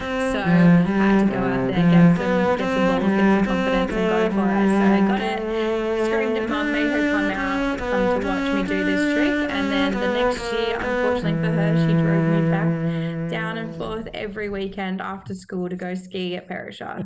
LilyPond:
\new Staff \with { instrumentName = "cello" } { \time 4/4 \tempo 4 = 139 c'4 f4 g4 c4 | f4 b4 c'4 g4 | c'4 a4 g2 | a2. d'4~ |
d'4 cis'4 b4 cis'4 | d'2 cis'4 b4 | ais4 b4 e2~ | e1 | }